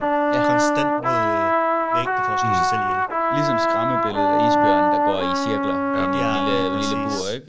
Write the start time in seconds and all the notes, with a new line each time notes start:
0.00 D4
1.03 E4
2.05 F#4
3.09 E4
4.14 D4
5.19 C#4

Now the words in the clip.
ja. Konstant mod øh, væggene for at slå mm. sig selv ihjel. Ligesom skræmmebilledet af isbjørnen, der går i cirkler Ja. ind i Ja, lige lille, lille bur, ikke?